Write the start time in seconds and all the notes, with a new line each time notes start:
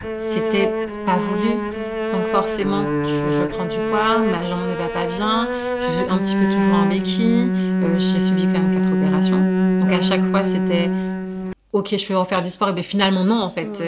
0.02 A3
0.88 G#3
1.72 A3
2.63 D3
3.50 A3
4.36 A#3
5.21 B3
6.09 G3
6.96 F#3